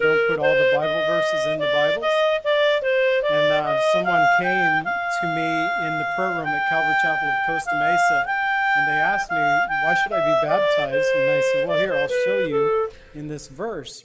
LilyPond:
\new Staff \with { instrumentName = "clarinet" } { \time 4/4 \tempo 4 = 149 ais'4 c''4 dis''2 | d''4 dis''4 d''4 c''4 | d''4 dis''4 f''4 g''4 | f''1 |
g''2. f''4~ | f''8 g''2~ g''8 f''4 | g''4 e''4 d''4 c''4~ | c''4 d''8 c''8 b'4 a'4 | }